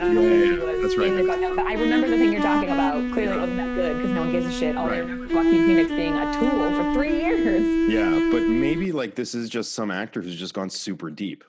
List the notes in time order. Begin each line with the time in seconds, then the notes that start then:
0.01 F4
0.59 F#4
1.75 D#4
2.06 E4
2.36 D4
2.66 C#4
2.93 B3
5.30 E4
5.89 D4
7.07 E4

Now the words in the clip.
don't yeah, think yeah, he was that's right, in the Bob Dylan. But I remember the thing you're talking about. Clearly, yeah. it wasn't that good because no one gives a shit. All right. I remember is Joaquin Phoenix being a tool for three years. Yeah, but maybe like this is just some actor who's just gone super deep.